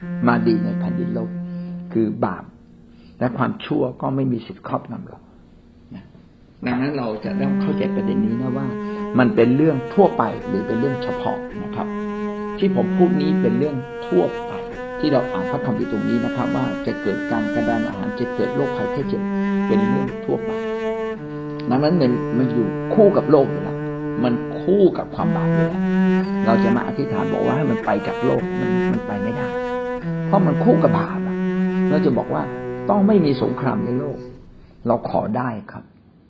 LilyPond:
\new Staff \with { instrumentName = "cello" } { \time 4/4 \tempo 4 = 56 f2 ais2~ | ais2~ ais8. g4 gis16~ | gis8. ais4 b4 gis4 fis16~ | fis8. ais4 b4 cis'4 d'16~ |
d'8. b4 g4 a4 d16~ | d2.~ d8 e8 | fis8 g8 a4 ais8 fis8 b4 | e4 fis4 b,2 | }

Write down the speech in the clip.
มาดีในแผ่นดินโลกคือบาปและความชั่วก็ไม่มีสิทธิ์ครอบงำเราดังนั้นเราจะต้องเข้าใจประเด็นนี้นะว่ามันเป็นเรื่องทั่วไปหรือเป็นเรื่องเฉพาะนะครับที่ผมพูดนี้เป็นเรื่องทั่วไปที่เราอ่านพระคัมภีร์ตรงนี้นะครับ ว่าจะเกิดการกระดานอาหารจะเกิดโรคภัยแค่เจ็บเป็นเรื่องทั่วไปดังนั้นมันมันอยู่คู่กับโลกอยู่แล้วมันคู่กับความบาปอยู่แล้วเราจะมาอธิษฐานบอกว่าให้มันไปจากโลกมันมันไปไม่ได้เพราะมันคู่กับบาปอะเราจะบอกว่าต้องไม่มีสงครามในโลกเราขอได้ครับ